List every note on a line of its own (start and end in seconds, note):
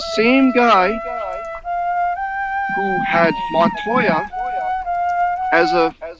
0.00 1.61 E5
1.63 2.15 F5
2.15 3.21 G5
3.21 3.73 A#5
3.73 4.27 G#5
4.30 4.84 F#5
4.84 5.35 F5
5.35 5.89 F#5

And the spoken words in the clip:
same guy who had Montoyo as a